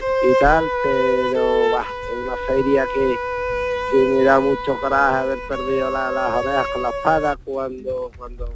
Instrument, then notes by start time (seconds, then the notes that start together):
violin
0.00 C5
0.47 B4
1.34 A4
1.81 B4
5.53 C#5